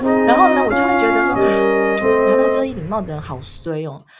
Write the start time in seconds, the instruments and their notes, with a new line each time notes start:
0.00 tuba C4, trombone D#4, horn G#4, trumpet D#5
0.36 horn F#4
0.68 tuba C#4, trombone C#4, horn F4, trumpet F5
1.35 tuba G3, horn A#4, trumpet D#5
1.99 tuba A3, trombone C4, horn C5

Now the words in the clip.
然后呢，我就会觉得说啊。拿到这一顶帽子人好衰哦！